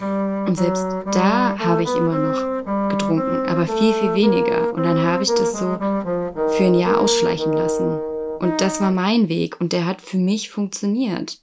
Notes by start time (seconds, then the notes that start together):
0.00 G3
0.56 F#3
1.04 G3
1.58 A3
1.83 B3
2.10 C4
2.65 G3
3.15 C4
3.66 A3
4.21 A#3
4.76 C4
5.26 A#3
5.52 G#3
5.79 G3
6.04 F3
6.34 D#3
6.84 A#3
7.36 D#3
8.41 D#4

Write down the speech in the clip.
Und selbst da habe ich immer noch getrunken, aber viel, viel weniger. Und dann habe ich das so für ein Jahr ausschleichen lassen. Und das war mein Weg und der hat für mich funktioniert.